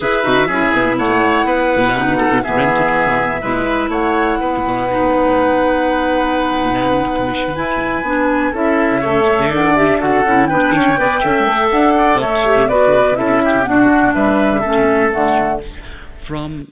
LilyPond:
<<
  \new Staff \with { instrumentName = "flute" } { \time 4/4 \tempo 4 = 123 e''2 fis''2~ | fis''4 e''2. | fis''1~ | fis''2.~ fis''8 gis''8~ |
gis''4. e''2 fis''8 | e''8 fis''4 g''2~ g''8 | fis''4 e''4 d''4 e''4 | fis''4 e''2 fis''4 | }
  \new Staff \with { instrumentName = "oboe" } { \time 4/4 b'4 gis'4 cis''4 b'4~ | b'8 a'8 gis'2 b'4 | cis''4 b'2.~ | b'1~ |
b'4. a'4 cis''4 d''8~ | d''8 a'4 b'8 cis''8 d''8 e''4~ | e''8 d''8 cis''4 b'4 a'8 g'8 | fis'4 b'4 a'2 | }
  \new Staff \with { instrumentName = "clarinet" } { \time 4/4 gis'8 fis'8 e'2. | dis'4 b2 e'4~ | e'2 dis'2~ | dis'2.~ dis'8 e'8~ |
e'8 d'4 e'4 a'4. | g'8 fis'8 e'8 d'4 b'8 a'4~ | a'4. g'8 fis'4 e'4 | d'2 cis'4 a4 | }
  \new Staff \with { instrumentName = "bassoon" } { \time 4/4 e'8 dis'8 cis'8 b8 a4 b4 | b,4 e2 gis4 | a4 b2.~ | b2.~ b8 e'8~ |
e'8 b4 cis'4 a4 d'8~ | d'4 cis'8 b8 cis'8 b8 cis'8 a8 | d'4 a4 b4 cis'4 | d'4 g4 a4 d4 | }
>>